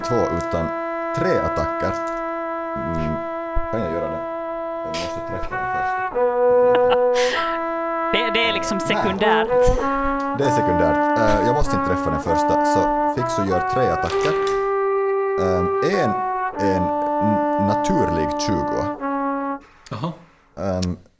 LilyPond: \new Staff \with { instrumentName = "trombone" } { \time 4/4 \tempo 4 = 98 e'1~ | e'1~ | e'4 fis'4 b2 | e'2. a8 b8 |
cis'4 d'2 cis'4 | d'4. e'8 fis'4 g'4~ | g'2 fis'4 d'4~ | d'2. cis'4 | }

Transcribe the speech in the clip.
två utan tre attacker. Mm, kan jag göra det? Jag måste träffa den första. Vänta lite. Det, det är liksom sekundärt. Det är sekundärt. Eh, jag måste inte träffa den första, så Fixu gör tre attacker. Um, en en naturlig 20. Jaha. Um,